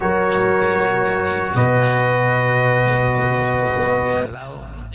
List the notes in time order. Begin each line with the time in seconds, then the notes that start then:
0.00 F#3 F#4 A#4 C#5
1.54 B2 B4 D#5
3.76 B3